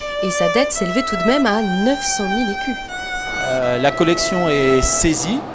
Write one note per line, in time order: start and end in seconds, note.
0.00 0.72 D5
0.75 1.45 E5
1.45 2.88 G5
2.88 3.60 F#5
3.61 5.04 E5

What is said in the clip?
et sa dette s'élevait tout de même à 900 000 écus. Euh, la collection est saisie